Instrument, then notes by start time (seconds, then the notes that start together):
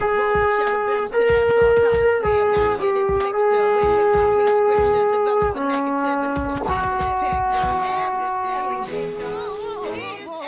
trombone
0.00 G#4
1.13 A#4
2.22 G#4
2.79 G4
3.32 G#4
5.54 C#4
6.68 F#4
8.89 G#4